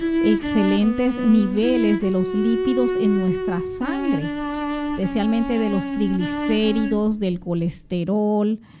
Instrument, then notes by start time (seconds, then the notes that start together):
viola
0.00 E4
0.41 D4
0.80 B3
1.62 E4
2.01 F#4
3.81 C#4
4.21 D4
5.02 C#4
6.19 D4
6.61 C#4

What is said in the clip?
excelentes niveles de los lípidos en nuestra sangre, especialmente de los triglicéridos, del colesterol.